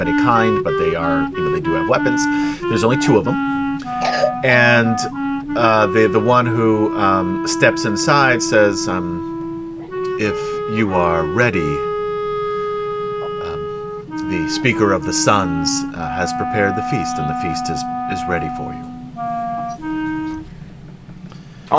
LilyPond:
\new Staff \with { instrumentName = "clarinet" } { \time 4/4 \tempo 4 = 94 d'8 fis'8 g'8 cis'8 fis'8 e'8 d'4 | f'8 d'8 cis'4 b4 a8 b8 | cis'8 d'16 e'16 fis'4 e'2~ | e'2.~ e'8 fis'8 |
gis'4 fis'4 gis'2~ | gis'2 dis'4 e'8 dis'8 | cis'4 b2.~ | b2 ais4 dis'4 | }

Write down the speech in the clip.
any kind, but they are, you know, they do have weapons. There's only two of them, and uh, the the one who um, steps inside says, um, "If you are ready." um, the Speaker of the Suns uh, has prepared the feast, and the feast is, is ready for you. Oh,